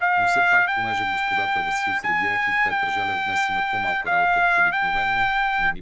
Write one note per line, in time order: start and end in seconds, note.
0.00 0.67 F5
0.67 2.02 G5
2.03 2.70 G#5
2.70 4.05 G5
4.05 4.72 F5
4.72 5.73 G5